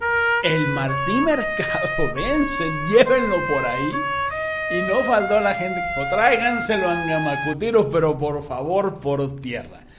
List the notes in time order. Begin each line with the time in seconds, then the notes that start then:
0.00 A#4
0.43 B4
0.87 C#5
1.30 D#5
2.14 C#5
3.05 C5
3.91 C#5
4.30 D#5
5.19 F5
6.70 G#5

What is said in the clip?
el Martí Mercado, dense, llévenlo por ahí. Y no faltó la gente que dijo, tráiganselo a Angamacutiros, pero por favor por tierra.